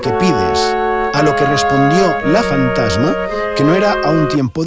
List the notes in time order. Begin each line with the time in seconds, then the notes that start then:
0.00 A3 F#4 C#5 F#5
1.12 G#3 G#4 F5
2.20 F#3 A#4 D#5
3.28 G#3 G#4 C5
3.86 F#4